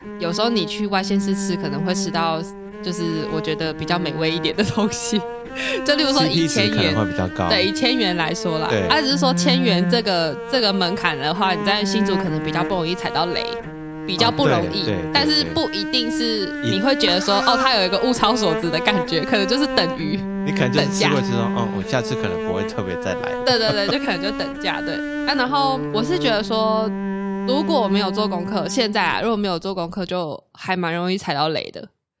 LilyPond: \new Staff \with { instrumentName = "cello" } { \time 4/4 \tempo 4 = 66 gis4 g2 gis4 | dis4 ais4 c'4 d'4 | dis'4 a4 f4 ais4~ | ais8 gis8 g8 dis8 ais4 dis4~ |
dis4 dis'4 d'4 c'8 ais8 | a8 b8 c'4 g2 | a4 b4 cis'4 d'4 | d4 g2. | }